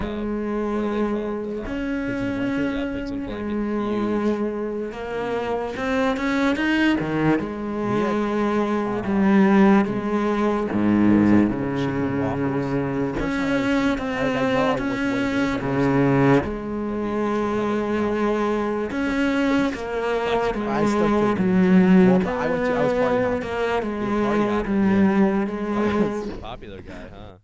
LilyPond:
\new Staff \with { instrumentName = "cello" } { \time 4/4 \tempo 4 = 73 gis2 cis'2 | gis2 ais4 c'8 cis'8 | dis'8 dis8 gis2 g4 | gis4 gis,4 cis2 |
cis'4 c'4 cis'4 cis4 | gis2. cis'4 | ais4 gis4 fis4 b4~ | b8 ais8 gis4 g4 gis4 | }